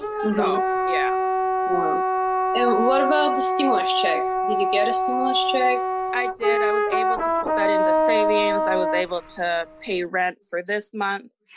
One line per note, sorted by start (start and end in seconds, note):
0.00 0.53 G#4
0.53 6.37 F#4
6.42 6.91 G#4
6.91 7.17 F#4
7.19 7.45 E4
7.47 9.06 D#4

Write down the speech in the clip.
Mm-hmm. So yeah. Wow. And what about the stimulus check? Did you get a stimulus check? I did. I was able to put that into savings. I was able to pay rent for this month